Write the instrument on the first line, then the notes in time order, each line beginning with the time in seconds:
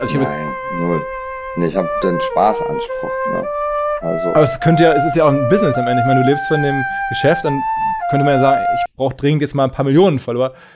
flute
0.00 C5
1.73 D5
2.01 C5
2.29 A#4
2.88 C5
3.42 D5
4.00 E5
4.59 F5
5.17 D5
5.74 F5
6.29 G5
7.44 A5
8.00 F5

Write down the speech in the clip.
Also Nein, null. Nee, ich habe den Spaßanspruch. Ne? Also, aber es könnte ja, es ist ja auch ein Business am Ende. Ich meine, du lebst von dem Geschäft, dann könnte man ja sagen, ich brauche dringend jetzt mal ein paar Millionen Follower.